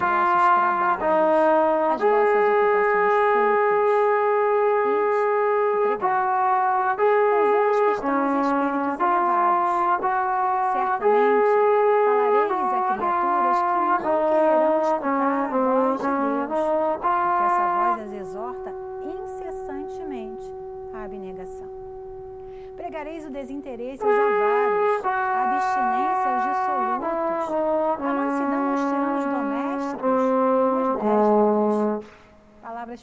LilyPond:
\new Staff \with { instrumentName = "trombone" } { \time 4/4 \tempo 4 = 60 f'4 dis'4 gis'2~ | gis'2 fis'4 gis'4 | cis'4 f'4 fis'4 gis'4~ | gis'8 fis'8 f'4 dis'4 cis'8 c'8 |
cis'8 dis'8 f'4 fis'2~ | fis'1 | gis'4 fis'2 e'8 dis'8 | cis'2 c'4 gis4 | }